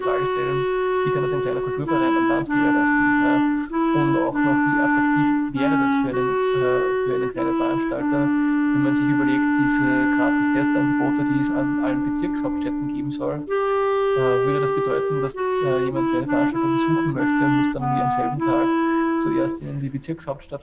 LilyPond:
\new Staff \with { instrumentName = "clarinet" } { \time 4/4 \tempo 4 = 98 fis'2. e'4 | d'2 e'4 d'4~ | d'4 cis'4 fis'2 | e'4 d'2.~ |
d'1~ | d'2 g'2~ | g'4 fis'4 e'8 d'8 e'4 | d'4 b4 e'2 | }